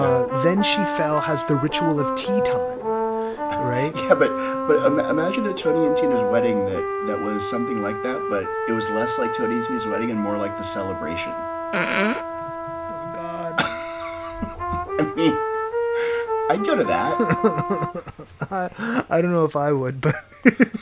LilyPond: \new Staff \with { instrumentName = "trombone" } { \time 4/4 \tempo 4 = 107 b8 c'8 d'4 e'4 d'8 c'8 | b4 a4 d'4 c'4~ | c'2 b2 | g'2. a'4~ |
a'2 e'2~ | e'1~ | e'2 f'8 g'8 a'4 | ais'4 a'8 g'8 f'2 | }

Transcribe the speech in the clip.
uh, then she fell has the ritual of tea time, right? Yeah, but but imagine a Tony and Tina's wedding that that was something like that, but it was less like Tony and Tina's wedding and more like the celebration. oh God, I mean, I'd go to that. I I don't know if I would, but